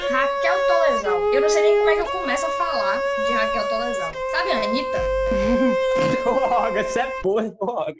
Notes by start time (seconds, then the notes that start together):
0.00 C#5
1.03 G#4
2.05 C#5
4.13 C5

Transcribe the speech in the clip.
Raquel Tolesal. Eu não sei nem como é que eu começo a falar de Raquel Tolesal. Sabe a Anitta? Olga, isso é porra, Olga.